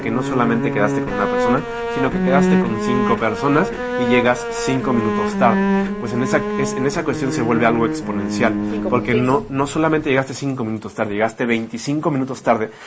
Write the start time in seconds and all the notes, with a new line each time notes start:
0.00 C#3
1.10 B3
1.58 A#3
2.12 F#3
2.66 G#3
3.18 A#3
3.76 B3
4.26 A#3
4.79 G#3
5.32 G3
5.86 G#3
6.96 D#3
8.01 G#2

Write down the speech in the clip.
que no solamente quedaste con una persona, sino que quedaste con cinco personas y llegas cinco minutos tarde. Pues en esa, es, en esa cuestión se vuelve algo exponencial, Cinco porque no, no solamente llegaste cinco minutos tarde, llegaste 25 minutos tarde,